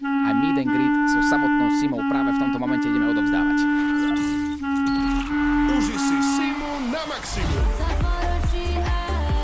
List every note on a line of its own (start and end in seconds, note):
0.00 0.64 C#4
0.64 1.94 D4
1.94 2.60 C#4
2.63 4.59 D4
4.59 5.25 C#4
5.26 5.91 D4
5.91 6.57 C#4